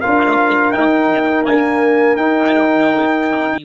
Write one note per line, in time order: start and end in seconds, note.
0.00 0.74 D4
0.00 0.73 F4
0.00 3.57 A#4
0.00 0.72 F5
0.72 1.45 D#4
0.72 1.46 D#4
0.72 1.43 G5
1.44 2.18 A#3
1.44 2.15 D4
1.44 2.16 G#5
2.15 3.58 D#4
2.15 3.58 G5